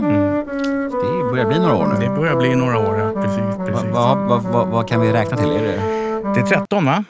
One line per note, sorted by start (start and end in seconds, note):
0.00 0.44 D4
0.45 0.89 C#4
0.90 1.34 B3
1.35 1.77 A3
1.77 2.21 G3
2.25 2.69 E3
2.70 3.13 A3
3.13 3.57 G3
3.57 4.01 F#3
4.01 4.42 G3
4.42 4.86 F#3
4.89 5.32 E3
5.32 5.76 D3
5.76 6.20 A3
6.22 6.65 G3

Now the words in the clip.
Mm. Det börjar bli några år nu. Det börjar bli några år, ja. Precis. precis. Vad va, va, va, kan vi räkna till? Är det... det är 13, va?